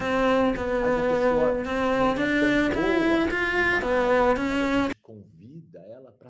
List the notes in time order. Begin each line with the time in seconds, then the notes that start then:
0.00 C4
0.56 B3
1.65 C4
2.17 D4
2.74 E4
3.30 F4
3.82 B3
4.36 C#4